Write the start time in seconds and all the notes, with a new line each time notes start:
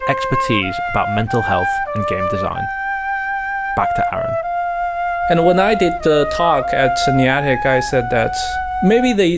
0.00 C5
0.61 F5
1.26 G5
1.86 D5
2.54 G5
3.79 F5
4.11 E5
4.42 F5
5.99 D#5
6.62 F5
7.27 G#5
7.89 F#5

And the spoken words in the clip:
expertise about mental health and game design. Back to Aaron. And when I did the talk at Niantic, I said that maybe they